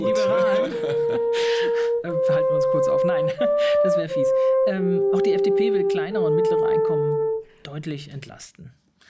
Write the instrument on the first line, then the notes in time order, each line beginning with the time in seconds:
horn
0.00 C5
0.70 A#4
2.06 C5
3.37 D5
4.08 C5
4.75 G4
6.09 A4